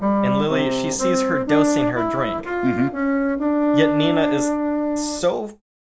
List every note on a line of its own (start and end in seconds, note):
0.00 0.47 G3
0.47 0.96 C3
0.98 1.46 C4
1.46 1.94 D4
1.94 2.43 E4
2.45 2.92 F4
2.92 3.38 C#4
3.38 5.21 D4